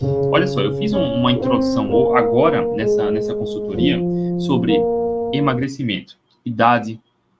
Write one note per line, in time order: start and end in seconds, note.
0.01 0.91 C#3
0.91 1.38 C#4
1.41 1.88 C4
1.90 2.80 A#3
2.80 3.73 G#3
3.76 4.67 F3
4.67 5.61 A#3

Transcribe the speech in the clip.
Olha só, eu fiz um, uma introdução agora nessa, nessa consultoria sobre emagrecimento, idade,